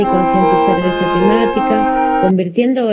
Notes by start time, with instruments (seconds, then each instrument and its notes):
0.00 bassoon C4, clarinet E4, oboe C5, flute G5
0.39 bassoon A#3
0.79 bassoon G#3, clarinet F4, flute G#5
1.18 bassoon A#3
1.52 bassoon C4, clarinet D#4, flute G5
1.92 oboe A#4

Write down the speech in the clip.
y concientizar en esta temática, convirtiendo